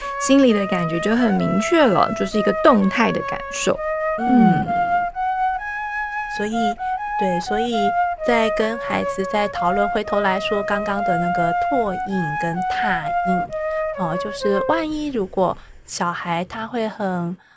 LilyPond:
\new Staff \with { instrumentName = "flute" } { \time 4/4 \tempo 4 = 129 cis''4 dis''4. e''16 fis''16 e''4~ | e''4 dis''4 cis''2 | dis''4 fis''4 f''4 fis''4 | gis''2 f''8 fis''8 gis''4 |
fis''8 f''4 dis''4 cis''4.~ | cis''8 f''4 dis''2 f''8~ | f''4. fis''8 gis''4 fis''4 | f''4 dis''4 cis''4 c''4 | }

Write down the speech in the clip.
心里的感觉就很明确了，就是一个动态的感受。嗯，所以对，所以在跟孩子在讨论，回头来说刚刚的那个拓印跟拓印，哦，就是万一如果小孩他会很